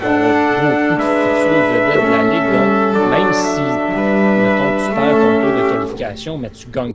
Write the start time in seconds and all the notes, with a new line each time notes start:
0.00 D4 A4 F#5
0.97 G#3 B4 E5
1.97 A3 C#4 A4
2.45 G3
2.94 F#3 D4 D5
3.43 E5
3.93 G3 B4
4.91 A3 C#4 A4
5.41 G4